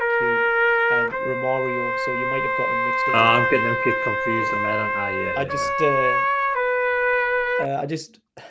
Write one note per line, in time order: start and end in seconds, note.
0.00 1.09 A#4
1.12 5.48 C5
5.48 6.55 C#5
6.55 7.64 B4